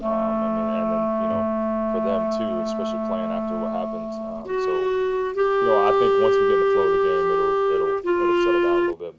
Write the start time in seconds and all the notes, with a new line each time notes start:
0.00 A3
4.45 F#4
5.34 G4
8.04 F4